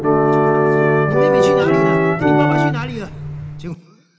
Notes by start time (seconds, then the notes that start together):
0.00 D3 A3 F#4 D5
1.11 G3 B3 G4
1.38 F#3
1.62 E3 C#4 E5
2.19 D3 D4 F#4 F#5
2.46 E4